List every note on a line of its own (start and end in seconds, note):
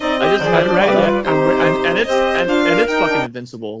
0.00 0.41 C4
0.00 0.19 D#4
0.00 0.20 D5
0.00 0.40 D#5
0.19 0.39 G4
0.19 0.82 C5
0.40 0.82 F3
0.40 0.62 G#4
0.40 1.23 D5
0.64 0.84 D4
0.84 1.24 G3
0.84 1.02 G4
0.84 1.24 B4
1.02 1.22 F4
1.22 2.06 C3
1.22 2.04 D#4
1.22 2.04 G4
1.22 2.03 C5
2.03 2.46 C4
2.03 2.44 G4
2.03 2.64 C5
2.03 2.44 D#5
2.44 2.87 D4
2.44 2.85 F4
2.44 2.87 F5
2.64 3.26 A#4
2.87 3.26 D#4
2.87 3.07 D#4
2.87 3.26 G5
3.07 3.26 D4